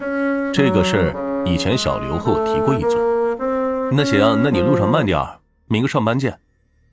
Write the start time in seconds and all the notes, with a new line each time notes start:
0.00 C#4
0.55 F#3
1.11 C#3
1.69 G#3
2.23 A3
2.80 A#3
3.38 C4
3.95 C#4
4.51 F3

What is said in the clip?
这个事儿以前小刘和我提过一嘴。那行，那你路上慢点明个上班见。